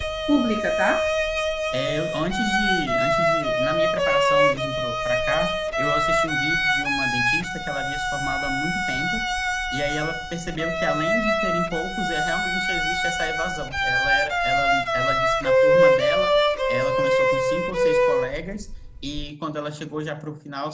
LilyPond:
\new Staff \with { instrumentName = "violin" } { \time 4/4 \tempo 4 = 105 dis''1 | fis''4 e''4 dis''4 cis''4 | dis''2 e''4 fis''4 | gis''4 fis''2.~ |
fis''2~ fis''8 e''4.~ | e''8 fis''2.~ fis''8 | g''4 f''4 e''4 c''4 | d''4 c''2 b'4 | }